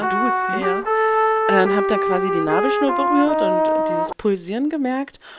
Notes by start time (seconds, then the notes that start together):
0.01 F#4
0.62 G4
0.85 A4
1.65 G4
2.47 G#4
2.88 F4
3.27 D#4